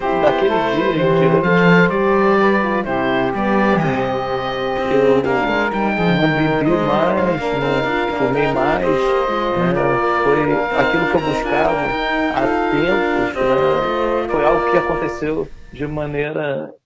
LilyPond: <<
  \new Staff \with { instrumentName = "oboe" } { \time 4/4 \tempo 4 = 126 c''2. f''4 | d''2 c''4 d''4 | dis''2. f''4 | g''2 dis''4 f''4~ |
f''4. g''8 f''8 dis''4.~ | dis''8 d''4. f''4. ais''8 | gis''8 g''4. f''2 | dis''2 d''2 | }
  \new Staff \with { instrumentName = "saxophone" } { \time 4/4 g'4 a'8 b'8 c''2~ | c''4 b'4 g'2~ | g'2. ais'4~ | ais'8 gis'8 ais'4 c''4. ais'8~ |
ais'2~ ais'8 c''4.~ | c''8 ais'2.~ ais'8~ | ais'2 a'4 ais'4 | c''2 ais'2 | }
  \new Staff \with { instrumentName = "horn" } { \time 4/4 e'2 g'4 a'4 | g'4. f'8 e'4 b4 | c'2. d'4 | dis'2.~ dis'8 d'8 |
dis'8 f'8 d'8 dis'8 f'8 g'4 f'8~ | f'2 d'8 dis'8 f'8 dis'8 | f'8 d'8 dis'4 f'2 | g'4 f'2. | }
  \new Staff \with { instrumentName = "cello" } { \time 4/4 c'8 b8 a4 e4 f4 | g2 c4 g4 | c2 c'4 ais8 gis8 | g8 f8 dis4 gis8 g16 ais16 gis8 ais8 |
c'8 d'8 ais8 dis'8 d'8 c'8 ais8 gis8 | f8 ais2 c'8 d'8 c'8 | d'8 ais8 dis'2 d'4 | c'8 ais8 a4 ais2 | }
>>